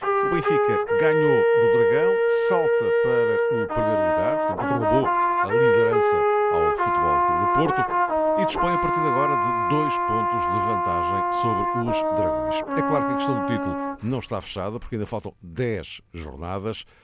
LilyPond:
\new Staff \with { instrumentName = "trombone" } { \time 4/4 \tempo 4 = 137 g'4 gis'4 ais'2~ | ais'1~ | ais'8 dis'2 cis'8 dis'8 f'8~ | f'8 ais'4 gis'2 f'8~ |
f'4. fis'8 f'8 dis'4 f'8~ | f'1~ | f'2. dis'4~ | dis'4 cis'2. | }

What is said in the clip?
O Benfica ganhou no Dragão, salta para o primeiro lugar, portanto, roubou a liderança ao Futebol Clube do Porto e dispõe a partir de agora de dois pontos de vantagem sobre os Dragões. É claro que a questão do título não está fechada, porque ainda faltam 10 jornadas,